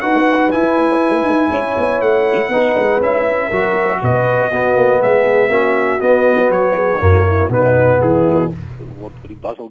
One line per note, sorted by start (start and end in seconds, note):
0.00 0.52 D#4
0.00 0.51 F#4
0.00 1.50 B4
0.00 0.50 F#5
0.51 2.51 E4
0.51 1.23 E4
0.51 2.01 G#5
1.23 1.48 D#4
1.50 1.76 C#4
1.50 2.50 C#5
1.76 2.01 B3
2.01 2.48 A3
2.01 3.01 F#5
2.48 2.73 B3
2.48 3.01 D#4
2.48 3.47 B4
2.77 3.00 G#3
3.00 3.50 C#4
3.00 3.51 E4
3.00 4.02 E5
3.47 4.01 F#3
3.47 4.51 F#4
3.47 3.97 A#4
4.01 4.51 B2
4.01 4.51 B4
4.01 5.02 D#5
4.51 5.49 B3
4.51 4.75 B3
4.51 5.01 F#4
4.75 5.00 A#3
5.01 5.48 G#3
5.01 5.48 G#4
5.01 6.01 E5
5.48 5.98 A#3
5.48 5.99 C#4
5.48 6.73 F#4
6.00 6.99 B3
6.00 6.49 B3
6.00 6.51 D#5
6.49 6.99 F#3
6.49 7.51 C#5
6.74 6.99 G#4
6.99 7.49 F#2
6.99 7.49 A#3
6.99 7.26 F#4
7.27 7.51 E4
7.49 7.99 B2
7.49 8.49 B3
7.49 8.01 D#4
7.49 8.01 B4
8.00 8.50 E3
8.00 8.51 E4
8.00 8.51 G#4